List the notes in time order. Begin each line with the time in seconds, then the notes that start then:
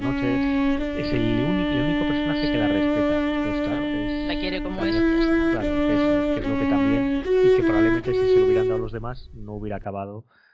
0.00 C#4
0.78 D4
4.79 E4
5.60 D4
6.43 C#4
7.24 F#4
7.60 E4
8.04 F#4